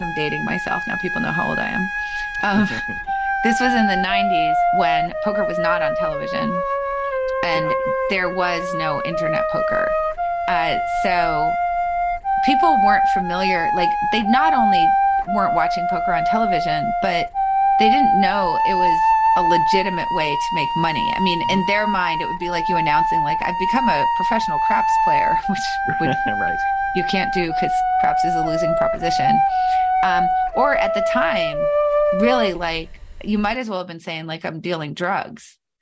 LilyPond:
\new Staff \with { instrumentName = "flute" } { \time 4/4 \tempo 4 = 59 gis''2. g''4 | f''4 dis''4 cis''4 c''4 | cis''4 dis''4 f''2 | g''4 gis''4 g''4 f''4~ |
f''4 g''4 a''4. ais''8~ | ais''2 a''4 ais''4 | a''4 g''2 fis''4 | e''8 fis''16 g''16 fis''4 e''4 d''4 | }